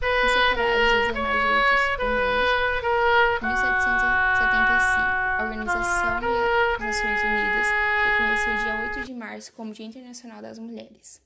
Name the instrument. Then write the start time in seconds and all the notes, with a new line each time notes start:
oboe
0.02 B4
0.56 A#4
1.14 C#5
1.98 B4
2.82 A#4
3.42 F#4
5.65 F4
6.21 A#4
6.80 G#4